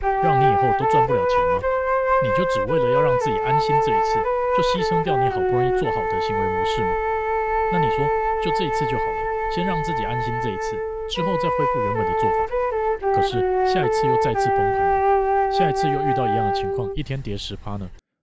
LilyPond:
\new Staff \with { instrumentName = "flute" } { \time 4/4 \tempo 4 = 113 g'4. a'8 b'4 c''4~ | c''4 b'4 a'2 | b'4 a'8 g'8 fis'4 a'4~ | a'1~ |
a'1~ | a'4 b'4. a'4 b'8 | a'8 g'8 fis'4 a'4 g'4~ | g'1 | }